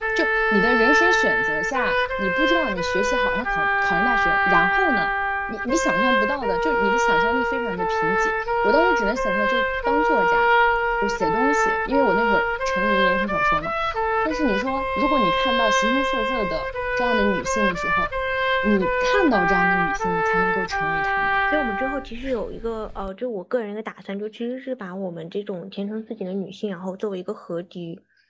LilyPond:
\new Staff \with { instrumentName = "oboe" } { \time 4/4 \tempo 4 = 87 a'2~ a'8 b'8 c''4 | b'4 g'2.~ | g'16 c''4 ais'2 a'8.~ | a'16 ais'4 c''4 ais'4.~ ais'16~ |
ais'16 a'4 ais'4 c''4 d''8 e''16~ | e''16 a'8 b'8 c''2~ c''8.~ | c''16 b'4 c''8 d''8 c''4 b'8. | g'4 a'4 g'2 | }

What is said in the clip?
就你的人生选择下，你不知道你学习好，然后考考上大学，然后呢，你你想象不到的，就是你的想象力非常的贫瘠。我当时只能想象就是当作家，就是写东西，因为我那会儿沉迷言情小说嘛。但是你说，如果你看到形形色色的这样的女性的时候，你看到这样的女性，你才能够成为她们。所以我们之后其实有一个呃，就我个人的打算，就其实是把我们这种前程似锦的女性，然后作为一个合集。